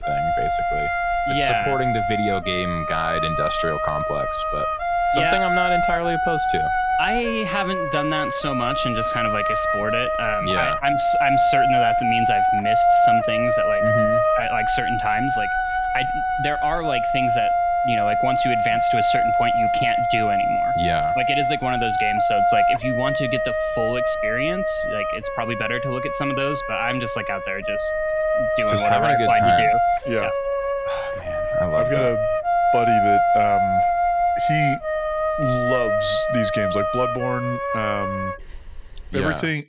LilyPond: \new Staff \with { instrumentName = "flute" } { \time 4/4 \tempo 4 = 50 f''2 dis''2 | f''4 fis''4 cis''4 dis''4~ | dis''4 f''4 fis''8 f''8 dis''4 | fis''2 f''2~ |
f''2 fis''8 f''8 dis''4~ | dis''4 cis''2 dis''4 | f''4 cis''4 dis''4 f''4~ | f''4 dis''2 cis''4 | }